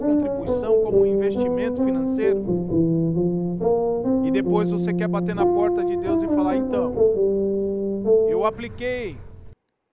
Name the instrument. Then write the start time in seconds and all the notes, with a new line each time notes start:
tuba
0.00 D4
0.21 C#4
0.46 B3
0.65 A3
0.91 G3
1.35 B3
1.77 C4
2.22 G3
2.47 F3
2.70 E3
3.15 F3
3.60 A#3
4.04 C4
4.44 F3
5.38 F4
6.06 E4
6.27 D4
6.50 C4
6.70 B3
6.95 A3
7.15 G3
8.04 A3